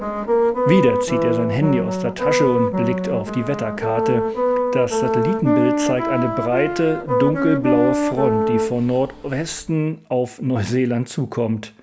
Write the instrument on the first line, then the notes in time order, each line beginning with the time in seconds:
bassoon
0.00 G#3
0.26 A#3
0.53 B3
1.06 E3
1.59 F#3
2.18 B3
2.71 F#3
3.25 G#3
3.80 A3
4.33 B3
4.89 A3
5.42 D4
5.97 E4
6.50 F4
7.07 B3
7.32 C#4
7.63 D4
8.15 A3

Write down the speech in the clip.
Wieder zieht er sein Handy aus der Tasche und blickt auf die Wetterkarte. Das Satellitenbild zeigt eine breite, dunkelblaue Front, die von Nordwesten auf Neuseeland zukommt.